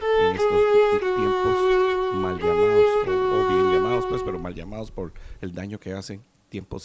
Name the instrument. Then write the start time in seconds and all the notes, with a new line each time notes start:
violin
0.00 A4
0.37 G#4
1.01 F#4
2.40 G#4
3.06 F#4